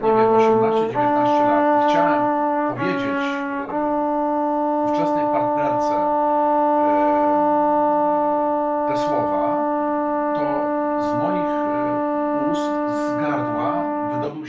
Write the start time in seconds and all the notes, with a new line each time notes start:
0.01 A3
0.93 D4
2.76 C#4
3.70 D4